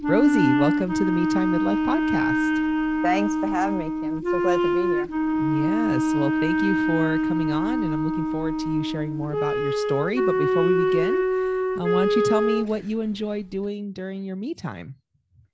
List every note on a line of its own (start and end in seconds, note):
0.00 0.85 D4
0.85 4.22 D#4
4.22 5.06 F4
5.07 9.29 D#4
9.29 10.13 G#4
10.13 11.81 F#4
11.81 12.66 G#4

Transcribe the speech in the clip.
Rosie, welcome to the Me Time Midlife podcast. Thanks for having me, Kim. So glad to be here. Yes. Well, thank you for coming on, and I'm looking forward to you sharing more about your story. But before we begin, uh, why don't you tell me what you enjoy doing during your me time?